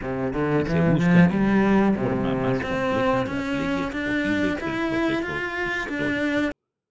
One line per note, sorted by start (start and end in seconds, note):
0.01 0.33 C3
0.33 0.66 D3
0.68 0.99 E3
0.99 1.30 F3
1.30 1.95 G3
1.96 2.61 C3
2.62 3.26 C4
3.26 3.91 C#4
3.92 4.57 D4
4.60 5.22 E4
5.22 5.87 F4
5.88 6.52 D4